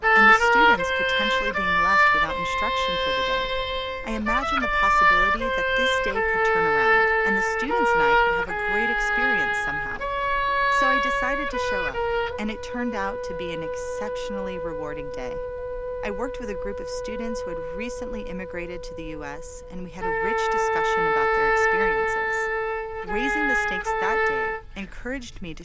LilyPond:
\new Staff \with { instrumentName = "oboe" } { \time 4/4 \tempo 4 = 78 a'8 ais'8 c''4 d''4 c''4~ | c''4. d''16 e''16 d''4 c''4 | a'2 ais'4 gis'4~ | gis'4 cis''2 b'8 ais'8 |
b'1~ | b'1~ | b'2 a'2~ | a'2 gis'4 a'4 | }